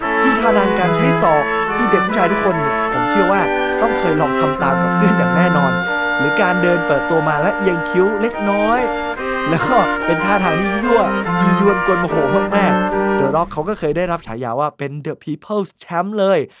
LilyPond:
<<
  \new Staff \with { instrumentName = "oboe" } { \time 4/4 \tempo 4 = 144 a'4 b'2 cis''4 | d''4 e''8 d''8 cis''4 f''4 | g''4 f''4 e''4 f''4~ | f''1~ |
f''1 | g''4 f''4 dis''4 f''4 | g''2 f''8 dis''8 f''8 dis''8 | d''4 ais'4 c''4 ais'4 | }
  \new Staff \with { instrumentName = "trumpet" } { \time 4/4 e'4. fis'8 gis'4 a'4~ | a'4 b'4 a'2 | g'2. a'4~ | a'2 ais'2~ |
ais'1~ | ais'2 c''4 ais'4~ | ais'4 dis''8 d''8 c''8 ais'8 a'4 | ais'4 d'4 a'4 g'4 | }
  \new Staff \with { instrumentName = "trombone" } { \time 4/4 cis'4 b4 e'2 | fis'4 e'2 d'4~ | d'2 c'2~ | c'2 d'2~ |
d'1 | dis'4 d'4 g'4 f'4 | dis'8 f'8 g'4 c'4 f'4~ | f'4 g'4 d'2 | }
  \new Staff \with { instrumentName = "cello" } { \time 4/4 a4 gis4 e4 a4 | gis8 fis8 gis4 a4 d'4 | b2 c'4 f4~ | f2 ais2~ |
ais1 | dis'4 ais4 c'4 d'4 | dis'8 d'8 c'8 ais8 a8 g8 f4 | ais4 a8 g8 fis4 g4 | }
>>